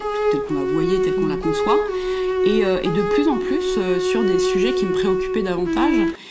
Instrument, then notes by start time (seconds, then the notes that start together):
viola
0.00 G#4
0.49 F#4
1.42 G#4
1.88 F#4
2.84 G#4
3.31 F#4
5.65 E4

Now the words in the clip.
telle qu'on la voyait, telle qu'on la conçoit. Et, euh, et de plus en plus euh, sur des sujets qui me préoccupaient davantage.